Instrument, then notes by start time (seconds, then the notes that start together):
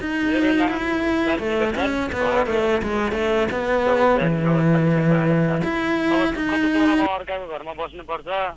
cello
0.00 D#4
0.67 E4
1.39 A3
1.75 C#4
2.12 B3
2.46 A3
2.82 G#3
3.12 A3
3.51 B3
4.20 E3
5.63 E4
6.35 D#4